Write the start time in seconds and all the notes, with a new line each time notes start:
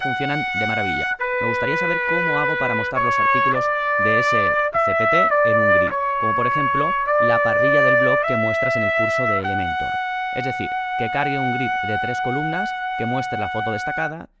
0.00 F#5
1.19 B4
2.94 C#5
3.54 D5
4.73 E5
5.30 D5
5.90 C#5
7.06 D5
8.24 E5
9.43 F#5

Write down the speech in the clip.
funcionan de maravilla. Me gustaría saber cómo hago para mostrar los artículos de ese CPT en un grid, como por ejemplo la parrilla del blog que muestras en el curso de Elementor. Es decir, que cargue un grid de tres columnas que muestre la foto destacada,